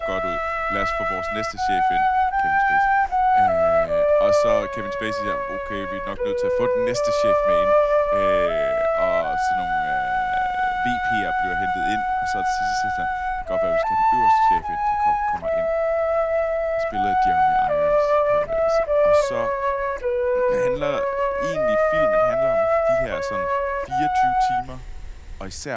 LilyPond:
\new Staff \with { instrumentName = "flute" } { \time 4/4 \tempo 4 = 78 e''2 fis''4 g''4 | fis''8 e''8 d''4 cis''2 | b'4 d''2 e''4 | fis''1~ |
fis''4. e''8 a''4 gis''4 | e''2 fis''4 d''4 | e''8 d''8 cis''4 b'4 cis''4 | dis''4 e''4 cis''4 fis''4 | }